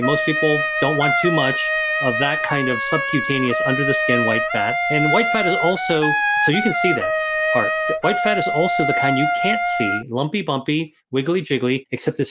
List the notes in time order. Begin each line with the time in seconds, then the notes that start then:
0.01 D#5
1.00 F5
1.24 D#5
2.48 C#5
3.49 D#5
4.49 F5
5.75 F#5
6.00 G#5
6.52 F#5
6.73 F5
7.00 D#5
8.02 F5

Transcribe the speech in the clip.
Most people don't want too much of that kind of subcutaneous under the skin white fat. And white fat is also, so you can see that part. White fat is also the kind you can't see, lumpy, bumpy, wiggly, jiggly, except it's